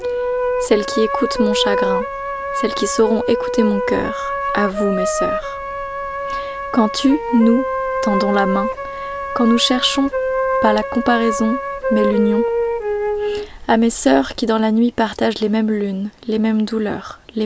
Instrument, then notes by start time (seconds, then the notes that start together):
flute
0.00 B4
0.69 C#5
1.35 B4
2.00 C#5
3.02 B4
4.03 C#5
4.73 D#5
5.41 C#5
7.08 A#4
7.39 C5
8.75 C#5
10.11 C5
10.80 C#5
11.82 C5
12.12 A#4
12.79 G#4